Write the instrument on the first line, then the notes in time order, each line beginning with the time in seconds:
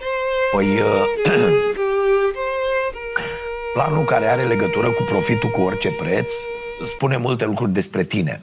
violin
0.00 C5
0.60 A#4
1.17 G#4
1.76 G4
2.34 C5
2.93 A#4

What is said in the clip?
păi, uh, planul care are legătură cu profitul cu orice preț spune multe lucruri despre tine.